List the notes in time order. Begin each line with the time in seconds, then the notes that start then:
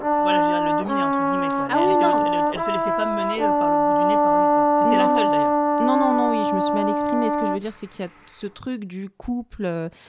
0.00 D4
0.87 C#4
1.70 D4
2.56 E4
3.38 D4